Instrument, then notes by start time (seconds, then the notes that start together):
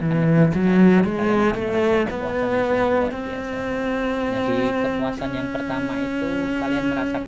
cello
0.00 E3
0.54 F#3
1.04 G#3
1.54 A3
2.10 B3
3.11 C4
5.18 C#4